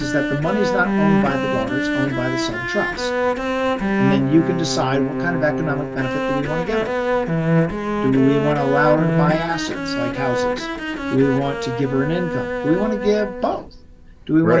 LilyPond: \new Staff \with { instrumentName = "cello" } { \time 4/4 \tempo 4 = 142 d'4 b4 g4 c'4 | d'4 e'4 f'4 b4 | c'4 g4 c2~ | c2~ c16 c'4 b8 a16~ |
a16 b4 e4 gis4 a8.~ | a16 b4 e8. e'8 dis'8 cis'4 | b4 e'8 dis'8 cis'8 b8 ais4 | b1 | }